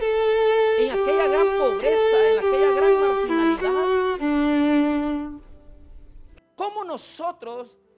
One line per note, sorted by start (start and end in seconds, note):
0.00 0.89 A4
0.92 1.81 G4
1.84 2.41 A4
2.41 3.28 G4
3.28 3.58 E4
3.60 4.19 F#4
4.19 5.38 D4